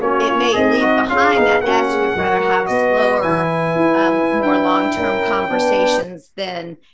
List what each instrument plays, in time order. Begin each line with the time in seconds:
0.00 tuba A#3, trombone C#4, horn F#4, trumpet C#5
0.26 horn F4
0.51 tuba C4, horn D#4, trombone G#4, trumpet D#5
0.80 trombone F#4
1.08 tuba C#4, trombone F4, horn G#4, trumpet F5
1.35 tuba B3, trombone D#4
1.60 tuba A#3, trombone C#4, horn F#4, trumpet F#5
1.89 horn G#4
2.15 tuba F#3, trombone F#4, horn A#4
2.66 tuba B3, horn B4, trumpet D#5
3.22 tuba E3, trombone E4, trumpet G#5
3.75 tuba E4
4.42 tuba D4, trumpet G5
4.96 tuba C#4, horn A#4
5.49 tuba B3, trombone D4, horn B4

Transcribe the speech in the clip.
it may leave behind that S who would rather have slower, um, more long-term conversations than